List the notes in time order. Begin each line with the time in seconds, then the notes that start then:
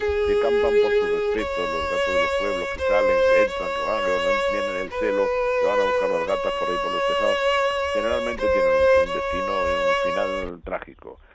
0.00 G#4
1.38 C#5
2.78 C5
3.48 C#5
4.91 B4
6.27 C#5
8.38 C5
9.06 C#5